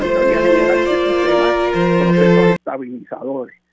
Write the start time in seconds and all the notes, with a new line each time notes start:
0.00 A3 F4 C5
0.85 A#3 D5
1.27 A#4
1.73 F3 C5
2.15 A4